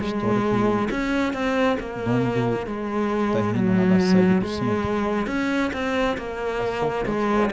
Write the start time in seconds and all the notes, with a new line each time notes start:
0.00 G#3
0.90 C#4
1.33 C4
1.79 A#3
2.66 G#3
3.54 F#3
4.42 G#3
5.26 C#4
5.73 C4
6.17 A#3
7.05 G#3